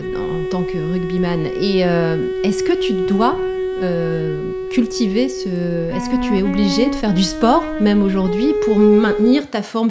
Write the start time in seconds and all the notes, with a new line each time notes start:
0.00 F#4
5.89 B3
6.43 C#4
7.06 D#4
8.24 G#4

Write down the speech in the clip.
en tant que rugbyman et est-ce que tu dois euh, cultiver ce. Est-ce que tu es obligé de faire du sport, même aujourd'hui, pour maintenir ta forme